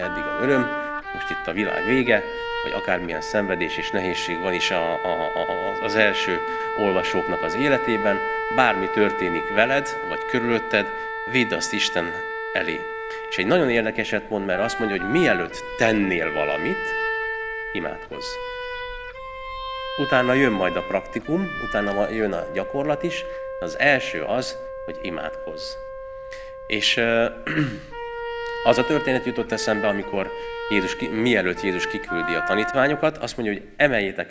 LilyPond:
\new Staff \with { instrumentName = "oboe" } { \time 4/4 \tempo 4 = 58 d'4 g'8 a'8 ais'4 a'4~ | a'1~ | a'1~ | a'2 g'8 fis'8 b'8 a'8~ |
a'4. b'4 c''4.~ | c''8 d''4 c''2~ c''8~ | c''2. ais'4~ | ais'8 a'8 ais'4. a'8 f'4 | }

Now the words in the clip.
eddig az öröm, most itt a világ vége, vagy akármilyen szenvedés és nehézség van is a, a, a, az első olvasóknak az életében, bármi történik veled, vagy körülötted, vidd azt Isten elé. És egy nagyon érdekeset mond, mert azt mondja, hogy mielőtt tennél valamit, imádkozz. Utána jön majd a praktikum, utána jön a gyakorlat is, de az első az, hogy imádkozz. És az a történet jutott eszembe, amikor Jézus, mielőtt Jézus kiküldi a tanítványokat, azt mondja, hogy emeljétek